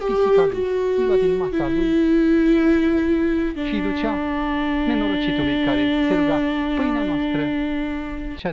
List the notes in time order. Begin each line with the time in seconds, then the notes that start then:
0.00 G4
0.53 F#4
1.52 E4
3.55 D4